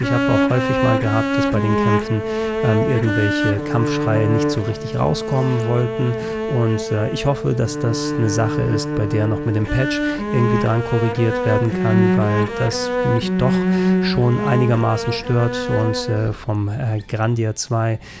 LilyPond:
\new Staff \with { instrumentName = "cello" } { \time 4/4 \tempo 4 = 118 cis'4 c'4 cis'4 gis4 | a2 d'4 d4~ | d4 a2.~ | a2. d4~ |
d2. d'4 | gis4 ais4 b4 fis4 | gis8 ais8 b4 fis2 | gis4 ais4 b2 | }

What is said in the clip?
Ich habe auch häufig mal gehabt, dass bei den Kämpfen ähm, irgendwelche Kampfschreie nicht so richtig rauskommen wollten. Und äh, ich hoffe, dass das eine Sache ist, bei der noch mit dem Patch irgendwie dran korrigiert werden kann, weil das mich doch schon einigermaßen stört und äh, vom äh, Grandia 2